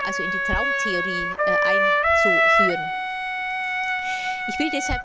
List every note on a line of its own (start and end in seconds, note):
0.00 1.33 C#5
1.37 2.03 D5
2.03 2.68 E5
2.68 5.02 F#5